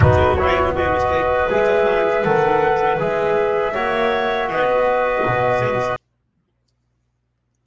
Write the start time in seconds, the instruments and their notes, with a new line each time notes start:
0.00 double bass B3, trombone D#4, clarinet F#4, flute B4
0.35 trombone E4, flute C#5
0.73 trombone F#4, clarinet B4, flute D#5
1.49 double bass G#3, trombone G#4, flute E5
2.23 double bass D#3, trombone A4, flute F#5
2.98 double bass G#3, trombone G#4, flute E5
3.73 double bass A#3, trombone F#4, clarinet C#5
4.50 double bass B3, clarinet B4, flute D#5
5.25 double bass B2